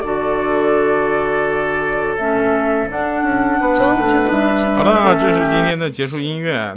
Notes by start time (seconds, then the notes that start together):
0.00 D3 F#4 A4 D5
2.17 A3 C#4 E5
2.88 D4 F#5
3.22 C#4
3.60 B3 B4
3.97 A3
4.30 G3 E5
5.00 A3 C#4 A4
5.38 G4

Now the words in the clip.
好了，这是今天的结束音乐。